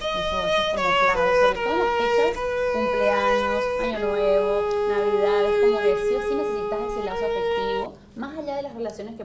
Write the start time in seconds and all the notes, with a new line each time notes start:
0.00 D#5
0.76 C#5
1.14 B4
1.54 A#4
2.35 B4
3.95 G#4
7.08 A#4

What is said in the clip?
eso, eso es como clave, sobre todo en las fechas cumpleaños, año nuevo, navidad, es como que sí o sí necesitas ese lazo afectivo, más allá de las relaciones que